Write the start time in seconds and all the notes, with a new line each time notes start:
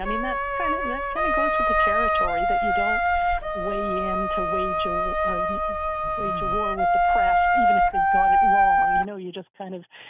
0.04 C#5
1.15 D#5
2.27 F5
3.41 D#5
6.76 F5
7.91 G5